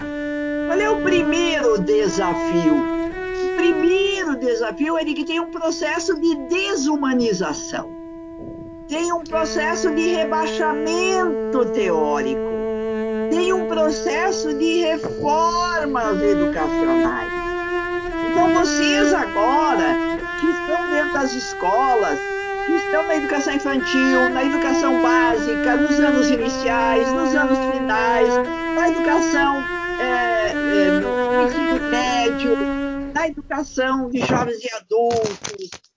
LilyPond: \new Staff \with { instrumentName = "cello" } { \time 4/4 \tempo 4 = 58 d'2 e'4 fis'4 | e'1~ | e'4 a2.~ | a2.~ a8 d'8 |
e'8 f'4 e'8 d'8 e'4 f'8~ | f'8 g'2~ g'8 f'8 e'8~ | e'8 d'4 c'4. b8 e'8~ | e'8 f'4 d'8 b8 e'16 d'16 cis'4 | }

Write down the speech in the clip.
Qual é o primeiro desafio? O primeiro desafio é de que tem um processo de desumanização, tem um processo de rebaixamento teórico, tem um processo de reformas educacionais. Então, vocês agora que estão dentro das escolas, que estão na educação infantil, na educação básica, nos anos iniciais, nos anos finais, na educação, é, é, no, no ensino médio, na educação de jovens e adultos,